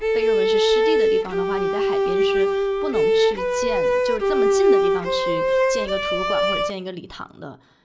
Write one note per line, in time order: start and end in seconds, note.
0.00 1.25 A4
1.30 2.92 G4
2.92 3.34 A4
3.36 4.19 B4
4.19 5.02 G4
5.03 5.87 C5
5.87 6.70 D5